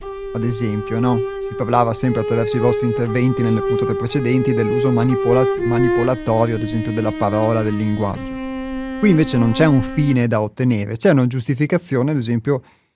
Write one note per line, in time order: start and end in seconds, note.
0.01 2.03 G4
2.03 3.05 G#4
3.06 4.07 G4
4.09 5.08 G#4
5.08 5.58 G4
5.58 6.09 F4
6.09 8.12 D#4
8.14 10.16 C4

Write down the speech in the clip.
ad esempio, no? Si parlava sempre attraverso i vostri interventi nelle puntate precedenti dell'uso manipola- manipolatorio, ad esempio, della parola, del linguaggio. Qui invece non c'è un fine da ottenere, c'è una giustificazione, ad esempio,